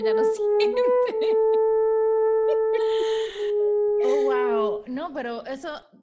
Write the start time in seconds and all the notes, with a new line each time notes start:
0.00 A4
0.36 G#4
0.73 B4
1.10 A4
3.35 G#4